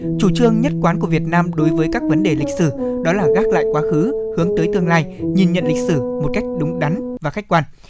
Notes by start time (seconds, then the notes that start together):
0.00 E3
1.58 E4
1.98 D#4
2.39 C#4
2.78 B3
3.19 A3
4.39 G#3
4.79 F#3
5.19 E3
5.60 B3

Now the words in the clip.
Chủ trương nhất quán của Việt Nam đối với các vấn đề lịch sử đó là gác lại quá khứ, hướng tới tương lai, nhìn nhận lịch sử một cách đúng đắn và khách quan.